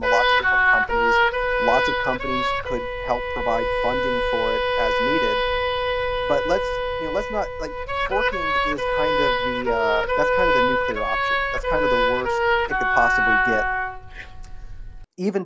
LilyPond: \new Staff \with { instrumentName = "oboe" } { \time 4/4 \tempo 4 = 137 b'4 fis'4 ais'4 b'4~ | b'4 cis''4 b'2~ | b'1~ | b'1~ |
b'2 cis''8 b'8 cis''4 | b'2 ais'4 b'4~ | b'4 cis''4. b'4. | ais'4 fis'2. | }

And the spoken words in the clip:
lots of different companies. Lots of companies could help provide funding for it as needed. But let's you know let's not like forking is kind of the uh, that's kind of the nuclear option. That's kind of the worst it could possibly get. Even